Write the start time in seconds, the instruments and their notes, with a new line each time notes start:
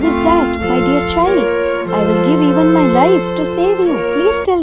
0.00 double bass A3, clarinet C4 F4, violin F5
0.59 double bass F3, clarinet F4 A4
1.22 double bass A#3, clarinet A#4, violin C#5
1.85 double bass F3, clarinet A4, violin C5
3.85 double bass A#3, clarinet A#4, violin C#5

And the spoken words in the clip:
is that, my dear child? I will give even my life to save you. Please tell